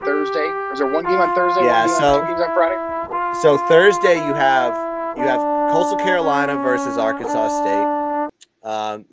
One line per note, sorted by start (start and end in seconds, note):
0.01 1.04 G4
1.04 2.06 F4
2.06 3.09 E4
3.11 4.14 F4
4.14 5.17 E4
5.17 6.19 D4
6.19 7.22 C#4
7.26 8.29 D4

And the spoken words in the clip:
Thursday, or is there one game on Thursday? Yeah, one game so- on, two games on Friday. So Thursday you have you have Coastal Carolina versus Arkansas State. Um,